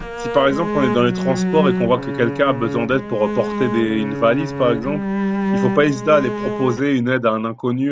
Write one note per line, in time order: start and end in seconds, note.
0.00 0.48 A#3
0.50 0.98 G#3
0.98 1.91 F#3
1.91 2.88 C#3
2.91 3.85 G#3
3.85 4.82 C#3
4.83 5.80 G3
5.80 6.77 G#3